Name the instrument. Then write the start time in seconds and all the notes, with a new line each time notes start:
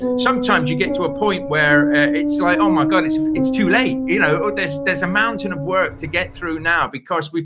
tuba
0.00 B3
0.86 C#4
1.68 D4
2.51 D#4
3.35 C4
4.18 C#4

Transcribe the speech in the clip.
sometimes you get to a point where uh, it's like, oh my god, it's it's too late. You know, oh, there's there's a mountain of work to get through now because we've